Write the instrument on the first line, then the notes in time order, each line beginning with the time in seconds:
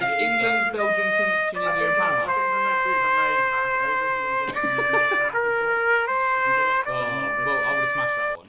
trumpet
0.00 F5
0.77 D#5
1.55 D5
2.27 C5
4.54 D5
5.33 A#4
6.07 C5
6.85 D5